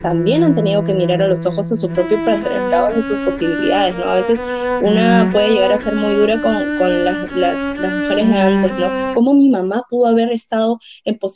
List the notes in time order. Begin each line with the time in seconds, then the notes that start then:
0.02 E3
1.95 E4
2.41 B3
2.90 C#4
3.40 D4
3.90 A#3
4.35 B3
4.85 F#3
5.32 B3
5.82 C#4
6.31 D4
7.29 C#4
7.76 D4
8.21 G3
8.69 C4